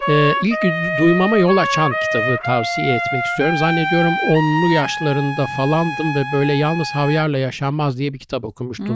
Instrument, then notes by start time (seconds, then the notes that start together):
trumpet
0.00 C#5
0.50 D#5
1.46 C#5
1.90 D#5
2.42 F5
3.39 G5
4.34 A#5
4.83 G#5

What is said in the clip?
e, ilk duymama yol açan kitabı tavsiye etmek istiyorum. Zannediyorum onlu yaşlarında falandım ve böyle Yalnız Havyarla Yaşanmaz diye bir kitap okumuştum.